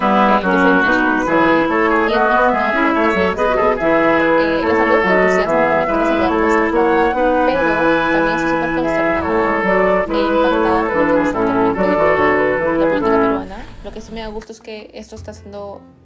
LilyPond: <<
  \new Staff \with { instrumentName = "flute" } { \time 4/4 \tempo 4 = 143 b'4 ais'4 b'2 | cis''4 dis''4 e''2 | dis''4 e''4 b'4 cis''4 | dis''4 e''2 cis''4 |
fis''2 gis''2~ | gis''4 e''4 cis''4 d''4 | b'4 cis''4 b'4 a'4 | d''4 cis''8 b'4. a'4 | }
  \new Staff \with { instrumentName = "oboe" } { \time 4/4 e'4 fis'2 gis'4 | a'8 gis'8 fis'4 gis'4 cis''4 | b'8 a'8 gis'2 a'4~ | a'4 gis'4 b'4 a'4 |
cis''4 b'2.~ | b'4 gis'4 a'2 | b'4. a'4 gis'8 e'4 | a'2~ a'8 gis'8 e'4 | }
  \new Staff \with { instrumentName = "clarinet" } { \time 4/4 b4 cis'4 dis'4 e'4~ | e'4 b4. e'4 a'8 | gis'16 fis'16 gis'8 e'2. | fis'4 b4 e'2~ |
e'4 dis'4 e'2~ | e'2. fis'4 | e'2 d'4 cis'4 | fis'16 d'16 fis'4. e'8. d'16 cis'4 | }
  \new Staff \with { instrumentName = "bassoon" } { \time 4/4 g4 fis4 b,4 e4 | a4. b8 gis8 cis'8 a8 fis8 | b8 b,8 e2 a4 | fis4 e4 gis4 a4 |
ais4 b4 e2~ | e2 a8 gis8 fis4 | gis4 a4 e4 a,4 | fis8 e8 d4 e4 a,4 | }
>>